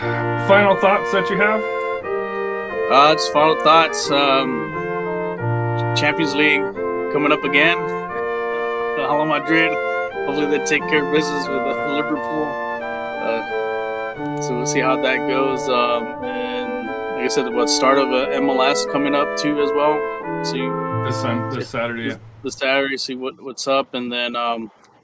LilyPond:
<<
  \new Staff \with { instrumentName = "trumpet" } { \time 4/4 \tempo 4 = 89 ais'4 d''4 f''4 dis''4~ | dis''4 d''4 c''2 | ais'2 c''2 | d''4. dis''8 f''4 g''4 |
a''4 f''4 a''4 g''4~ | g''4 fis''2. | g''2 fis''4 e''4 | d''4 c''4 b'8 a'4. | }
  \new Staff \with { instrumentName = "horn" } { \time 4/4 f'4 ais'4 c''4 ais'4 | c''4. ais'4. a'4 | f'4 g'4 f'8 g'8 a'4 | ais'2 c''4 ais'4 |
a'4 d''2. | cis''4 a'2. | b'4 a'2 b'4~ | b'4 a'4 gis'4 e'4 | }
  \new Staff \with { instrumentName = "trombone" } { \time 4/4 d'4 f'2 g'4 | f'4. g'16 gis'16 g'4 f'8 dis'8 | d'2 c'4 f'4~ | f'2. e'4 |
f'2. e'8 d'8 | e'4 d'2.~ | d'4 e'4 d'4 b4 | e'2 d'8 c'4. | }
  \new Staff \with { instrumentName = "tuba" } { \time 4/4 ais,4 ais4 a4 g4 | a4 ais4 dis4 f4 | ais,4 g4 a4 f4 | ais2 a4 g4 |
f4 ais2. | a4 d4 d'4 cis'4 | b4 cis'4 d'4 gis4~ | gis4 a4 e4 a,4 | }
>>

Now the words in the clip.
final thoughts that you have? Uh, it's final thoughts. Um, Champions League coming up again. Hello, Madrid. Hopefully, they take care of business with uh, Liverpool. Uh, so we'll see how that goes. Um, and like I said, what start of uh, MLS coming up too as well. See This time, this Saturday. this, this Saturday, see what what's up, and then um,